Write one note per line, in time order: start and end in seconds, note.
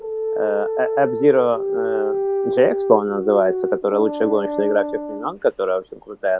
0.00 1.52 A4
1.52 3.06 G4
3.06 3.82 F#4
3.82 5.36 D4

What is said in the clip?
э, F-Zero э, GX, по-моему, называется, которая лучшая гоночная игра всех времен, которая очень крутая